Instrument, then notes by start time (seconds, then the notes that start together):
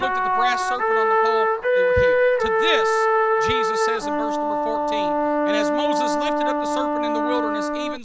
trombone
0.00 F#4
0.79 A4
1.63 B4
2.39 A4
4.00 D4